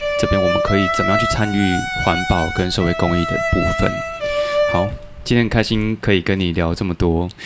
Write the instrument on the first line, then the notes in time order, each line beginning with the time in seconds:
violin
0.00 D5
0.66 E5
1.35 F#5
2.79 E5
4.20 D5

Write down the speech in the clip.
这边，我们可以怎么样去参与环保跟社会公益的部分。好，今天开心可以跟你聊这么多，